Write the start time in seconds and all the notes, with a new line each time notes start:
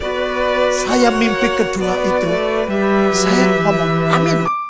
0.00 B3 F#4 B4 D5
0.87 A#3 C#5 F#5
1.78 B3 B4 D5
2.24 A3
2.67 G3 G4 E5
3.12 F#3
3.56 E3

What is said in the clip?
saya mimpi kedua itu, saya ngomong amin.